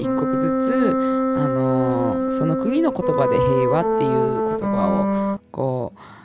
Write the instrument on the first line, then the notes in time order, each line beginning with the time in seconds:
bassoon
0.00 C4
2.99 B3
3.79 A3
4.60 G3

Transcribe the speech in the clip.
一国ずつ、あのその国の言葉で平和っていう言葉をこう